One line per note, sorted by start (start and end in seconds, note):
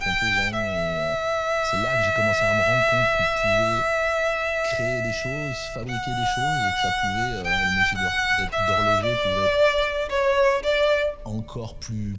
0.00 0.52 G5
0.52 5.83 E5
5.88 7.43 F#5
7.43 7.95 G5
7.95 8.48 F#5
8.52 9.02 E5
9.02 10.09 D5
10.09 10.62 C#5
10.62 11.16 D5